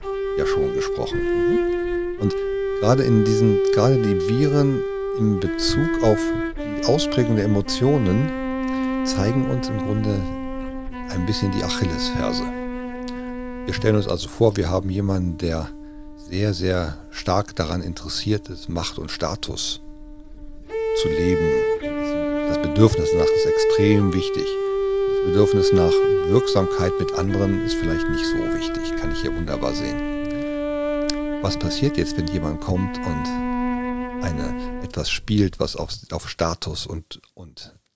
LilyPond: \new Staff \with { instrumentName = "viola" } { \time 4/4 \tempo 4 = 55 g'4 f'4 g'2~ | g'4 e'4 d'4 c'4~ | c'2 b2~ | b4 d'2.~ |
d'2. a'4 | d'4 a'4 g'2~ | g'4 e'2 d'4~ | d'2 b2 | }